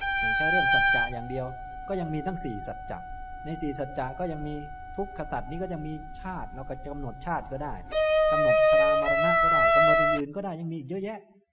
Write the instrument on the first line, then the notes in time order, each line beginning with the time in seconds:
violin
0.00 G5
1.12 F#5
7.91 D#5
9.04 E5